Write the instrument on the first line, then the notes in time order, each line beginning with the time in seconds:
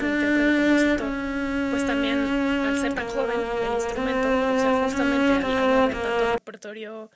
cello
0.00 D4
0.99 C#4
2.98 A#3
3.96 C4
4.92 C#4
5.41 C4
5.92 A#3